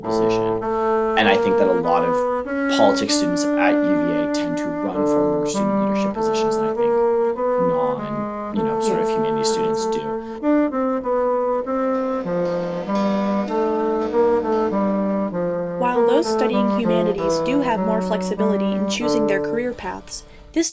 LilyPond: \new Staff \with { instrumentName = "bassoon" } { \time 4/4 \tempo 4 = 98 a,4 a4 ais4 b4 | cis'4 d'2. | d4 g4 a4 ais4 | b4 gis4 a2~ |
a4 d'8 c'8 b4 c'4 | f4 g4 a4 ais8 a8 | g4 f4 ais8 a8 g8 f8 | e4 fis4 g4 d4 | }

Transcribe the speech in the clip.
position, and I think that a lot of politics students at UVA tend to run for more student leadership positions than I think non you know sort Yeah, of humanities that students do. While those studying humanities do have more flexibility in choosing their career paths, this